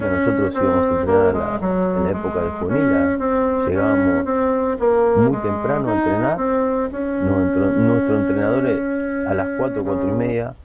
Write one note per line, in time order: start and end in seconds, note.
0.00 0.51 C#4
0.54 1.06 C4
1.06 1.32 A#3
1.32 1.59 G#3
1.60 2.11 F#3
2.11 2.65 G#3
2.68 3.19 C#4
3.19 3.72 C4
3.73 4.24 C#4
4.24 4.77 C4
4.79 5.30 A#3
5.30 5.83 G#3
5.85 6.36 D#4
6.36 6.90 C4
6.91 9.83 C#4
9.83 10.33 C#3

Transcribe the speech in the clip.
que nosotros íbamos a entrenar a la- en la época de juvenil, llegábamos muy temprano a entrenar, nuestro, nuestro entrenador eh, a las 4, 4 y media,